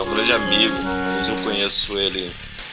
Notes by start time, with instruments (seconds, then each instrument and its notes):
0.00 bassoon C#3, clarinet F4, oboe G#4, flute C#5
0.42 bassoon F3, clarinet C#4
0.81 bassoon F#3, oboe F#4, flute A#4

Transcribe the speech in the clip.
um grande amigo. O Anísio eu conheço ele